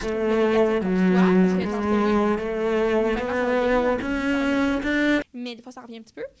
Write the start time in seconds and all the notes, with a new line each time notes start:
0.01 A3
0.81 F#3
1.64 G#3
2.38 A3
3.18 B3
4.01 C#4
4.82 D4